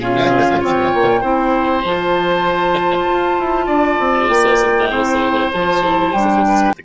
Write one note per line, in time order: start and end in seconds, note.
0.00 0.62 C#4
0.00 1.21 F4
0.00 0.60 G#4
0.00 0.61 F5
0.60 0.93 C4
0.60 1.20 C#5
0.60 1.84 G5
0.93 1.22 A#3
1.20 1.83 C4
1.20 1.83 E4
1.20 3.65 C5
1.84 3.07 F3
1.84 4.90 F4
1.84 4.28 A5
3.09 3.39 F4
3.39 3.67 E4
3.66 3.97 D4
3.66 4.88 D5
3.99 4.29 C4
4.28 4.89 A#3
4.28 5.50 G5
4.89 5.51 C4
4.89 5.52 E4
4.89 6.43 C5
5.52 6.12 F3
5.52 5.82 F4
5.52 6.12 A5
5.82 6.12 E4
6.12 6.73 G3
6.12 6.73 D4
6.12 6.73 G5
6.47 6.73 B4